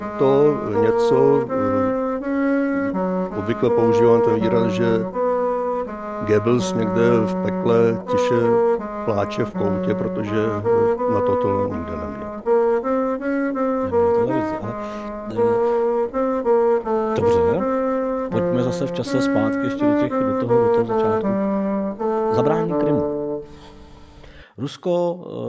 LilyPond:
\new Staff \with { instrumentName = "bassoon" } { \time 4/4 \tempo 4 = 82 gis4 ais4 c'4 cis'4 | fis8 gis8 ais4 fis4 b4 | gis4 fis2 b8 ais8 | gis4 fis4 gis8 ais8 b4 |
gis4 ais8 c'8 cis'8 c'8 ais8 dis'8 | gis4 ais4 c'8 ais8 a8 ais8 | c'4 f4 cis'4 d'8 c'8 | ais8 a8 g4 a4 d4 | }